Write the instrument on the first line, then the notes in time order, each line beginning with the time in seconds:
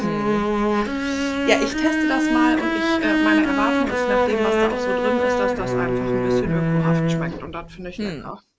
cello
0.00 G#3
0.86 C#4
1.72 D#4
2.60 E4
3.01 D#4
3.44 C#4
3.90 B3
4.30 A3
4.71 B3
5.58 B2
6.44 E3